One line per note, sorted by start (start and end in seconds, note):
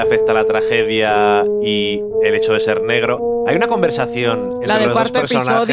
0.00 1.05 A3
1.08 2.10 G#3
2.10 3.15 A3
3.16 4.20 A#3
4.20 5.25 B3